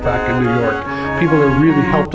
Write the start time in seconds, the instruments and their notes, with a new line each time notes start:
0.00 cello C4, trombone D#4, trumpet G#4, clarinet F#5
0.43 trombone C#4, cello C#4, clarinet F5
0.61 trombone C4, clarinet F#5
0.75 trombone C#4
0.84 cello C#3, trumpet C#5, clarinet G#5
1.02 trombone D#4
1.24 cello C#4, trombone F4
1.67 cello F#3, trombone F#4, clarinet A#5
1.86 trombone F4